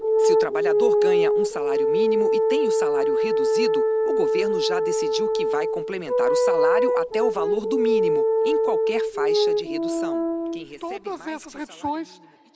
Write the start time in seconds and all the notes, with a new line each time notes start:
0.00 A4
0.49 G#4
1.51 A4
6.06 B4
7.10 A4
7.35 G#4
7.61 A4
9.14 G#4
9.64 E4